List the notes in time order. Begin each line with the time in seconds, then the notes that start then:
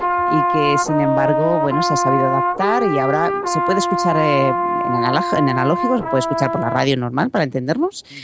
0.00 F4
0.87 D#4
1.70 F4
2.59 G4
3.43 F4
6.02 E4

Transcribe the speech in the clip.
y que sin embargo bueno se ha sabido adaptar y ahora se puede escuchar eh, en, en, analógico se puede escuchar por la radio normal para entendernos